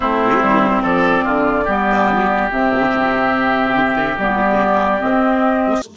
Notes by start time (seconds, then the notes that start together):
0.00 A3 C4 E4 C5
0.41 G3
0.82 F3 A4 D5
1.24 D3 F4
1.64 G3 B3 G4
2.51 C3 C4 E5
4.17 G3 B3 D5
4.98 C4 D#5